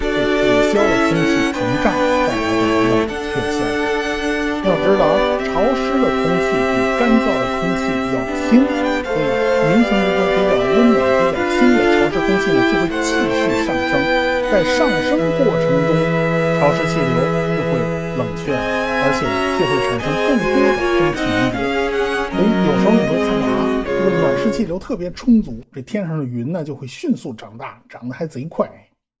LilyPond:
<<
  \new Staff \with { instrumentName = "violin" } { \time 4/4 \tempo 4 = 78 d''4 e''8 fis''8 g''2 | fis''2 d''4 e''4~ | e''2.~ e''16 f''16 g''16 f''16~ | f''4.~ f''16 e''4 f''4 g''16~ |
g''8. fis''8 g''16 a''16 g''4 fis''4 e''16~ | e''1 | gis''4 ais''4 gis''4. fis''8 | f''8 fis''8 dis''2 cis''4 | }
  \new Staff \with { instrumentName = "violin" } { \time 4/4 a'2 b'4 cis''4 | a'2 g'2~ | g'2.~ g'8. c''16~ | c''8. d''4. c''8 b'8 a'8 g'16~ |
g'8. c''4 b'2~ b'16~ | b'1 | dis''8 e''4 cis''8 dis''8 c''8 cis''8 dis''8 | gis'4 ais'4 gis'8 fis'8 f'4 | }
  \new Staff \with { instrumentName = "viola" } { \time 4/4 fis'4 e'4 d'4 e'4 | d'2. c'4~ | c'2~ c'8. d'4 a'16~ | a'8. g'2 f'4 e'16~ |
e'2~ e'8. dis'4 gis'16~ | gis'1~ | gis'4 fis'4 gis'8 fis'8 f'8 dis'8 | cis'4. c'16 ais16 c'4 gis4 | }
  \new Staff \with { instrumentName = "cello" } { \time 4/4 d'4 cis'4 b4 a4 | d'2 b4 c'4~ | c'2~ c'8. b4 a16~ | a8. b4 c'4 d'4 e'16~ |
e'8. a4 b2 e16~ | e1 | c'4 cis'8 ais8 c'8 gis8 ais8 c'8 | cis'4 fis4 gis4 cis4 | }
>>